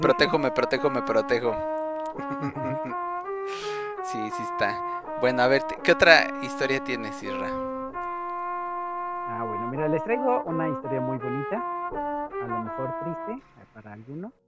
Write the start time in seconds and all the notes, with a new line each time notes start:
0.00 F4
0.36 D#4
0.73 C#4
1.42 D#4
2.17 C#4
2.55 D#4
2.89 F4
3.24 G4
3.61 G#4
3.97 F#4
4.30 F4
5.06 D#4
5.78 C#4
7.23 C4
7.93 F4
9.75 D#4
10.09 D4
10.49 C4
10.83 D#4
11.19 G#4
11.56 F4
11.94 D4
12.31 G4
12.48 F4
12.65 E4